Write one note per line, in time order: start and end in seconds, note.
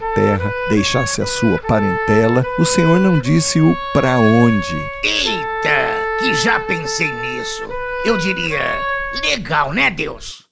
0.00 0.38 A4
0.38 0.76 B4
0.76 1.16 C#5
1.20 1.61 B4
1.63 2.42 A4
2.42 3.23 B4
3.24 5.24 C#5
5.24 7.68 A4
7.69 8.50 B4
8.50 9.31 C#5